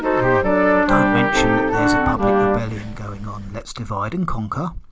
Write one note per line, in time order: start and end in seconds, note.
0.00 0.42 D#4
0.00 0.22 F#4
0.00 0.22 A4
0.00 0.43 C5
0.22 0.43 G4
0.22 0.44 G4
0.42 0.86 F#3
0.42 1.30 D4
0.42 0.86 A4
0.42 0.87 D5
0.87 1.30 G3
0.87 1.71 G4
0.87 1.08 C5
1.10 1.32 A#4
1.30 1.74 C3
1.30 1.73 D#4
1.30 2.18 A4
1.71 2.17 D3
1.71 1.96 D4
1.71 2.15 F#4
1.96 2.16 C4
2.16 2.61 G3
2.16 2.59 A#3
2.16 2.60 D4
2.16 2.61 G4